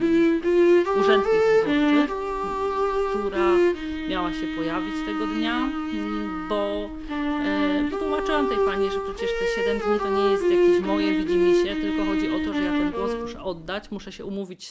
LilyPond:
\new Staff \with { instrumentName = "viola" } { \time 4/4 \tempo 4 = 144 e'4 f'4 g'4 a'4 | d'4 g'2. | f'4 dis'2.~ | dis'1~ |
dis'4 d'2 g'4~ | g'2 ais'4. gis'8 | g'4 f'4 dis'4 f'4 | dis'2 d'4 ais4 | }